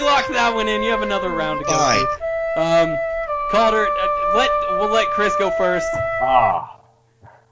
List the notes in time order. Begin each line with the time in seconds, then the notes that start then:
0.00 C5
1.61 D5
2.20 E5
3.27 D5
5.43 E5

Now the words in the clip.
locked that one in. You have another round to go Fine. through. Um, Calder, uh, let we'll let Chris go first. Ah.